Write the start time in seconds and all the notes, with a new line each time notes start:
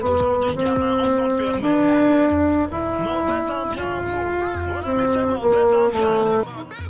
0.00 B3
0.55 C4
1.61 D4
2.71 E4
3.76 F4
4.85 C4
5.41 A#3
5.92 A3